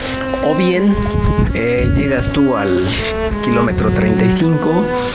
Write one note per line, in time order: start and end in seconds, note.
0.00 0.73 C4
0.73 1.46 G#3
1.47 2.93 C#4
2.96 3.32 A3
3.32 3.68 G#3
3.68 4.41 F#3
4.42 5.12 B3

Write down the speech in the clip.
O bien eh, llegas tú al kilómetro 35